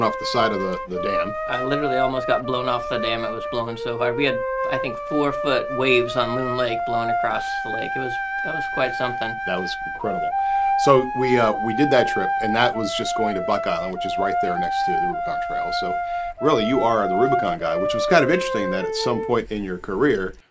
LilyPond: \new Staff \with { instrumentName = "flute" } { \time 4/4 \tempo 4 = 99 c''4. d''8 dis''4 f''8 dis''8 | d''2 ais'4 c''4 | d''2 dis''4 f''4 | g''1~ |
g''8 f''8 g''4 gis''4 g''4~ | g''4 e''8 f''8 e''4 f''4 | g''4 f''2 e''4 | f''4 d''4 c''4 a'4 | }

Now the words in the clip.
off the side of the, the dam. I literally almost got blown off the dam. It was blowing so hard. We had, I think, four foot waves on Loon Lake blowing across the lake. It was that was quite something. That was incredible. So we uh, we did that trip, and that was just going to Buck Island, which is right there next to the Rubicon Trail. So really, you are the Rubicon guy, which was kind of interesting that at some point in your career